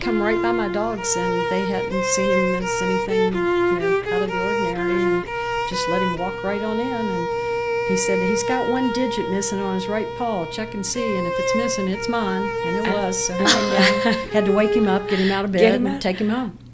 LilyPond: \new Staff \with { instrumentName = "violin" } { \time 4/4 \tempo 4 = 126 f'2 ais'2 | c''4. ais'4 a'8 f'4 | g'8 gis'8 ais'4 f'4 ais'4 | b'4 ais'2.~ |
ais'1~ | ais'2. c''4~ | c''4 ais'2. | c''2 gis'2 | }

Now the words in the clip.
come right by my dogs, and they hadn't seen him as anything, you know, out of the ordinary, and just let him walk right on in. And he said he's got one digit missing on his right paw. Check and see, and if it's missing, it's mine. And it uh, was. So he came down, had to wake him up, get him out of bed, and out. take him home.